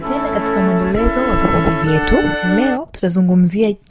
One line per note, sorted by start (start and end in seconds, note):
0.00 0.94 A3
0.00 0.92 C#4
0.00 0.92 E4
0.00 0.95 A4
0.94 1.84 C#4
0.94 1.86 E4
0.94 2.77 A4
0.94 1.85 E5
1.84 2.77 D4
1.84 2.77 F#5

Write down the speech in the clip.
tena katika mwendelezo wa vipindi vyetu. Leo tutazungumzia